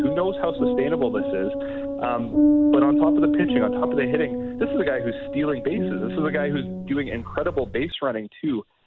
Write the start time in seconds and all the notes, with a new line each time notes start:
0.00 C#4
0.58 B3
1.15 C#4
2.33 D4
3.47 B3
4.59 C#4
5.75 F#3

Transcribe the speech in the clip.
Who knows how sustainable this is? Um, but on top of the pitching, on top of the hitting, this is a guy who's stealing bases. This is a guy who's doing incredible base running too.